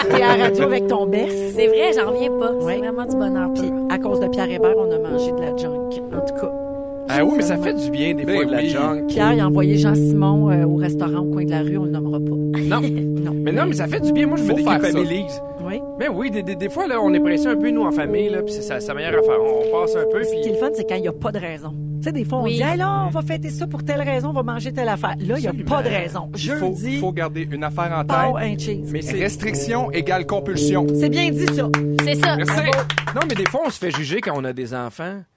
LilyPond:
\new Staff \with { instrumentName = "tuba" } { \time 4/4 \tempo 4 = 59 g4. a8 b4 c'4 | b8 a8 b4 cis'4 d'4~ | d'4 d2.~ | d4.~ d16 d'4 cis'4~ cis'16~ |
cis'8. d'4 gis4 a4~ a16~ | a8. d2.~ d16~ | d1~ | d4 cis4 d2 | }